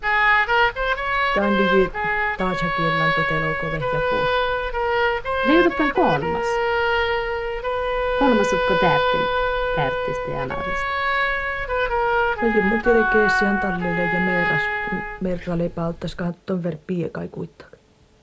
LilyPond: \new Staff \with { instrumentName = "oboe" } { \time 4/4 \tempo 4 = 126 gis'4 ais'8 c''8 cis''4 c''4 | gis'4 cis''2. | b'2 ais'4 c''4 | cis''8 b'8 ais'2. |
b'1~ | b'2 cis''2~ | cis''8 b'8 ais'4 gis'4 fis'4~ | fis'4 gis'2. | }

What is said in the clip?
Tain liji taatsakiellan tot elokove ja puu. Toppen kolmas. Kolmas upko täppin pärtistä ja narista. No jimmu tietenkin ihan tallelle ja merras, merralle paltas katton ver piekai kuittak.